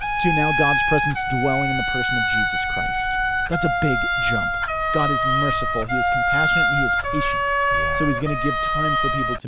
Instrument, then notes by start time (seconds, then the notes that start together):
oboe
0.00 G#5
1.14 F#5
3.51 F5
4.67 D#5
5.88 F5
7.03 C#5
8.25 D#5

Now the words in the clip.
to now God's presence dwelling in the person of Jesus Christ. That's a big jump. God is merciful, He is compassionate, and He is patient. So He's going to give time for people to